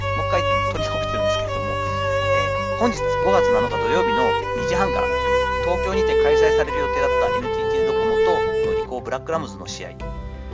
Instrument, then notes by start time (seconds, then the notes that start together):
violin
0.00 C#5
0.76 D#5
1.47 C#5
2.97 B4
3.70 A#4
4.42 B4
5.91 A4
6.68 B4
7.43 A4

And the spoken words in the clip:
もう一回取り直してるんですけれども、えー、本日5月7日土曜日の2時半から 東京にて開催される予定だった NTT ドコモとこのリコーブラックラムズの試合。